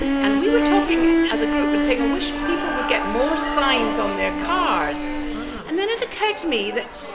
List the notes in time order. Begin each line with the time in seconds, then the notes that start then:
0.00 C#4
0.44 D4
0.86 E4
1.30 D4
1.96 C#4
2.19 D4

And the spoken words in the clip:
and we were talking as a group and saying, I wish people would get more signs on their cars. Ah. And then it occurred to me that